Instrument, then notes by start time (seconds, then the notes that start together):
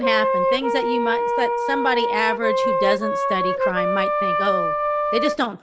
saxophone
0.00 C5
0.60 A#4
2.40 C5
2.98 C#5
3.57 C5
3.73 D5